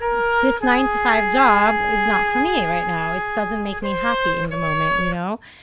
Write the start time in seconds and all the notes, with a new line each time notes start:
0.00 A#4
0.60 G#4
3.82 C5
4.50 C#5